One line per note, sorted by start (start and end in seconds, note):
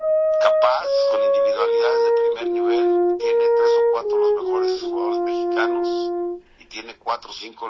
0.00 0.80 D#5
0.81 1.57 C#5
1.57 2.37 A#4
2.40 3.19 F4
3.19 3.99 A#4
4.01 4.39 G#4
4.39 4.79 F#4
4.81 6.41 F4